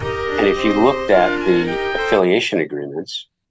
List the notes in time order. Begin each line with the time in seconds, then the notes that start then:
0.00 D#4 G4 A#4 D#5
0.28 D4
0.55 C4 C5
1.10 D4 F4 A#4 F5
1.40 G#5
1.64 D#4 G4 G5
1.94 A4 C5